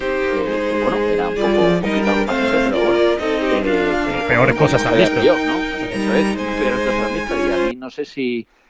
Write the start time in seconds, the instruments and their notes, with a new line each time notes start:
0.00 cello C4, viola D#4, violin G4 C5
0.23 cello A#3
0.45 cello G#3, violin G#4
1.36 cello G3, viola F4, violin D5
1.60 cello F3
1.81 cello G3, viola D#4, violin A#4 D#5
2.02 viola D4, violin G5
2.26 cello A3, viola C4, violin C5 F5
2.72 cello A#3, viola F4, violin A#4 D5
3.18 cello C4, viola D#4, violin A4 D#5
3.40 violin G4
3.63 cello D4, viola D4, violin F4 F5
4.10 cello A#3, violin A#4
4.54 cello D#4, viola D#4, violin G5
5.90 cello G3, violin A#5
6.35 cello G#3, violin C5 G#5
7.27 cello C#4, viola F4, violin C#5
7.50 violin C5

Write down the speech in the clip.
eh, que bueno, era un poco complicado que pasase, pero bueno. Eh, peores pues, cosas han visto. ¿no? Eso es, peores cosas han visto. Y a mí no sé si